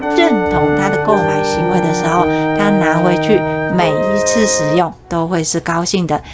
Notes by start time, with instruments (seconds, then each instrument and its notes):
0.00 tuba D4, trombone D4, horn A4, trumpet F#5
0.54 tuba D3
1.06 tuba G3, horn A#4, trumpet G5
1.58 tuba F3
2.16 tuba D#3, trombone D#4
3.74 tuba G#3, horn C5, trumpet D#5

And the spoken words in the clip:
认同他的购买行为的时候，他拿回去每一次使用都会是高兴的。